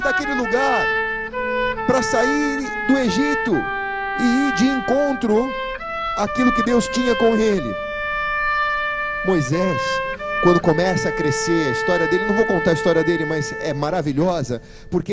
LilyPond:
\new Staff \with { instrumentName = "oboe" } { \time 4/4 \tempo 4 = 137 fis'8 gis'8 a'2 b'4 | a'2 gis'4 a'4 | g'1~ | g'16 c''4 e''4 d''4 c''8.~ |
c''4~ c''16 d''2~ d''8.~ | d''4.~ d''16 c''4. d''8.~ | d''16 a'2.~ a'8.~ | a'1 | }